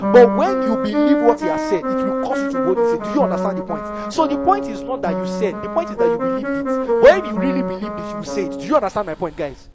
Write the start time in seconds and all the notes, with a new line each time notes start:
0.00 G3
0.44 C4
0.91 D4
1.40 D#4
1.81 C4
2.29 C#4
2.52 C4
2.74 A#3
2.99 G#3
3.18 F#3
3.68 G#3
4.13 C#3
5.04 F#3
5.50 G#3
5.96 A#3
6.18 C4
6.42 C#4
6.64 C4
6.86 A#3
7.10 G#3
7.34 F#3
7.80 G#3
8.24 C#3